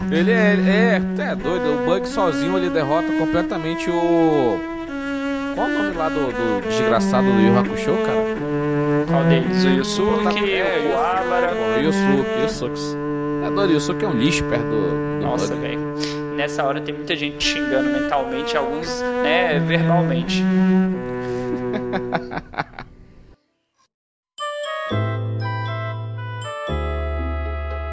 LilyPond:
\new Staff \with { instrumentName = "cello" } { \time 4/4 \tempo 4 = 86 fis2 b4 cis'4 | dis'4 e'2 cis'4 | d'8 cis'8 b8 a8 g4 a4 | d4 e8 fis8 gis4 ais4 |
b8 a8 g8 a8 d2~ | d1~ | d4 d'4 ais4 b4 | e4 fis4 b,2 | }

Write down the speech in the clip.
Ele é, é, é doido. O bug sozinho ele derrota completamente o. Qual o nome lá do, do desgraçado do Yu Hakusho, cara? Qual deles? O Yusuke, o, é, o Kuabara. Porra, Yusuke, Yusuke. É do Yusuke é um lixo perto do, do Nossa, velho. Nessa hora tem muita gente xingando mentalmente, alguns, né, verbalmente.